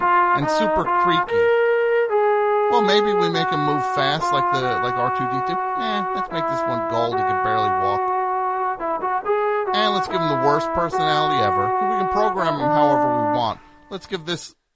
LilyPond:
\new Staff \with { instrumentName = "trombone" } { \time 4/4 \tempo 4 = 143 f'4 dis'4 f'4 ais'4~ | ais'4 gis'2. | fis'2 f'4 fis'4~ | fis'2. e'4~ |
e'4 fis'2.~ | fis'4 e'8 fis'8 gis'4 fis'4 | e'2 fis'2~ | fis'4. e'8 d'2 | }